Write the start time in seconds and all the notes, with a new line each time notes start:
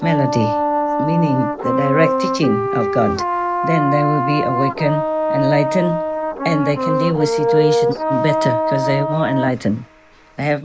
0.00 D4
1.62 C4
2.41 G4
3.18 F4
4.77 D#4
6.36 C#4
6.74 C4
7.16 A#3
7.95 D#4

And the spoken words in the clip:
melody, meaning the direct teaching of God. Then they will be awakened, enlightened, and they can deal with situations better because they are more enlightened. They have